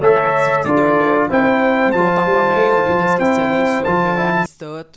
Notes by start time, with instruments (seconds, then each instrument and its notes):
0.00 tuba A3, trombone A4, horn C#5, trumpet E5
0.64 tuba D4, trombone F4, horn A4, trumpet D5
1.29 tuba C4, trombone E4, horn C5, trumpet G5
1.91 tuba F3, trombone F4, trumpet A5
2.25 tuba G3
2.54 tuba A3
2.88 tuba F3
3.18 tuba C4, trombone E4, trumpet G5
3.84 tuba F3, trombone F4, trumpet A5
4.16 trombone E4